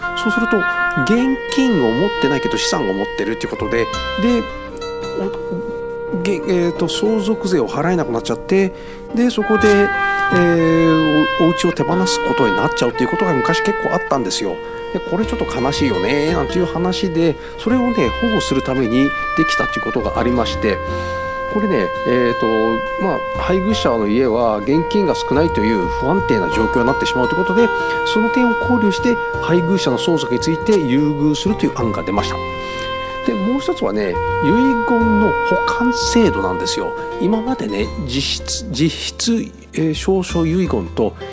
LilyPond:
\new Staff \with { instrumentName = "oboe" } { \time 4/4 \tempo 4 = 51 f'4 ais'2 c''4 | ais'1 | g'4 c''4 ais'4 a'4 | ais'2. c''4 |
d''4 c''2.~ | c''4 ais'2.~ | ais'2. c''4~ | c''4 ais'2. | }